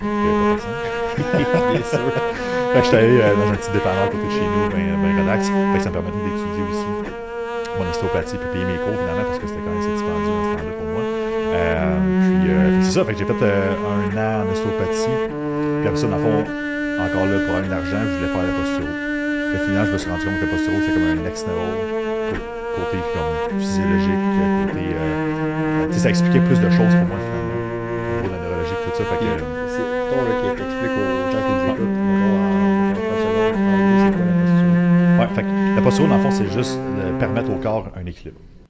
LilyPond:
\new Staff \with { instrumentName = "cello" } { \time 4/4 \tempo 4 = 51 gis8 ais8 b8 ais8 b8 gis8 ais8 gis8 | g4 gis4 ais4 b4 | gis4 a4 fis4 gis4 | a4 d4 d'4 cis'4 |
d'4 dis'4 a4 ais4 | g4 dis4 f4 ais,4 | ais4 b4 c'4 g4 | a8 g8 f4 g4 c4 | }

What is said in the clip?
Il n'y avait pas personne. Bien sûr. Fait que j'étais allé euh, dans un petit dépanneur à côté de chez nous, ben, ben relax. Fait que ça me permettait d'étudier aussi mon ostéopathie puis payer mes cours finalement parce que c'était quand même assez dispendieux dans ce temps-là pour moi. Euh, puis euh, c'est ça, fait que j'ai fait euh, un an en ostéopathie. Puis après ça, dans le fond, encore là, pour avoir de l'argent, je voulais faire la posturo. Puis finalement, je me suis rendu compte que la posturo, c'était comme un next level, cô- côté comme physiologique, côté. euh, euh, tu sais, ça expliquait plus de choses pour moi finalement, au niveau de la neurologie et tout ça. Fait Puis, que, c'est- mettons là, que t'expliques aux, aux gens qui nous Ouais. écoutent, mettons en, mettons en 30 secondes, en gros, c'est quoi la posturo? Ouais, fait que la posture, dans le fond, c'est juste de permettre au corps un équilibre.